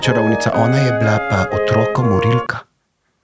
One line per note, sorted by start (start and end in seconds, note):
0.00 0.27 G#3
0.00 0.49 D#4
0.00 0.26 C5
0.00 0.51 G#5
0.27 0.52 A#3
0.27 0.49 D5
0.49 1.00 C4
0.49 1.96 G#4
0.49 1.23 D#5
0.49 1.01 F#5
1.00 1.49 C#4
1.00 1.50 F5
1.26 1.47 C#5
1.47 1.98 G#3
1.47 1.96 C5
1.47 1.99 D#5
1.96 2.47 A#3
1.96 2.45 F4
1.96 2.46 A#4
1.96 2.47 C#5